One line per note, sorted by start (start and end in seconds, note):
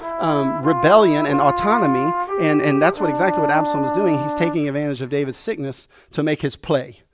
0.00 0.63 E4
0.63 0.95 F4
0.95 1.28 E4
1.30 2.27 F4
2.27 2.93 G4
2.94 4.59 D4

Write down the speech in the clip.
um, rebellion and autonomy. And, and that's what exactly what Absalom is doing. He's taking advantage of David's sickness to make his play,